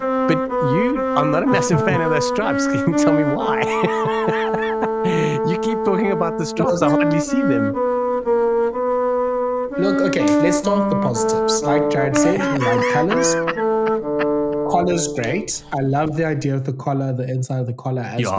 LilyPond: \new Staff \with { instrumentName = "bassoon" } { \time 4/4 \tempo 4 = 124 c'4 b4 c'4 b8 a8 | b4 cis'4 d'4 a4~ | a1~ | a2 d'4 cis'4 |
b4 ais4 b2 | cis'4 d'4 g4 a4 | d4 d'8 cis'8 b4 e4 | a4 d2. | }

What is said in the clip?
But you, I'm not a massive fan of those stripes. Can you tell me why? you keep talking about the stripes. I hardly see them. Look, okay, let's start with the positives. Like Jared said, like colors. Collar's great. I love the idea of the collar, the inside of the collar as Yeah.